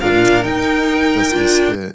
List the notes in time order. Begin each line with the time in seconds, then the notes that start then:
0.00 D4 F4 A#4 F5
0.41 D#4 G5
1.30 D4 F4